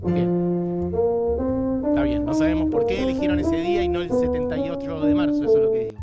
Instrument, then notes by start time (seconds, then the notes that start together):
tuba
0.04 F3
0.92 A#3
1.38 C4
1.83 D4
2.26 D#4
2.73 A#3
2.97 C4
3.18 D4
3.43 E4
3.63 F4
4.10 B3
4.55 C#4
5.00 D4
5.44 A3